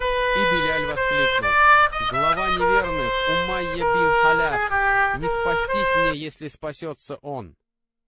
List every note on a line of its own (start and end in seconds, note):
0.00 0.94 B4
0.96 1.42 C5
1.42 1.89 D5
1.91 2.12 D#5
2.12 2.35 E5
2.35 2.59 D#5
2.59 2.82 A#4
2.82 3.77 C5
3.79 4.50 A#4
4.50 4.70 G#4
4.70 5.17 G4
5.22 5.68 A#4
5.68 6.14 C5